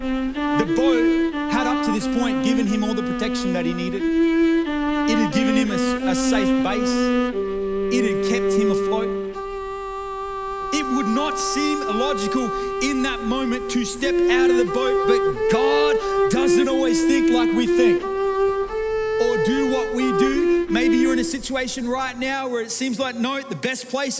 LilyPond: \new Staff \with { instrumentName = "viola" } { \time 4/4 \tempo 4 = 90 c'8 d'8 e'4 d'4 c'4 | b2 e'4 d'4 | c'8 b8 c'4 b4 g4~ | g2 g'2~ |
g'1~ | g'4 f'4 g'4 a'4 | g'8 f'8 e'4. f'8 g'4 | a'2 g'8 f'8 e'4 | }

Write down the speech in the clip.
the boat had up to this point given him all the protection that he needed. It had given him a, a safe base, it had kept him afloat. It would not seem logical in that moment to step out of the boat, but God doesn't always think like we think or do what we do. Maybe you're in a situation right now where it seems like, no, the best place